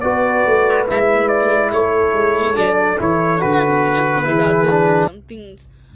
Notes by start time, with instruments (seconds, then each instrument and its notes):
0.00 tuba B3, trombone F#4, horn B4, trumpet D5
0.45 tuba A3
0.87 tuba G#3, trombone E4, trumpet E5
1.28 trumpet D5
1.71 tuba A3, horn A4, trumpet C#5
2.13 tuba G#3
2.54 tuba F#3, trombone D4, trumpet D5
2.98 tuba E3, trombone E4, trumpet C#5
3.40 tuba D3, trombone F#4, trumpet B4
4.23 tuba E3, trombone E4, horn G#4
4.70 trombone D4